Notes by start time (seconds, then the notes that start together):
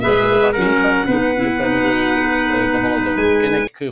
0.00 G#3 G#4 B4 E5
0.52 F#3 C#4 A#4 F#5
1.06 B3 D#4 B4
1.35 E4
1.59 D#4
3.16 G#3 G#5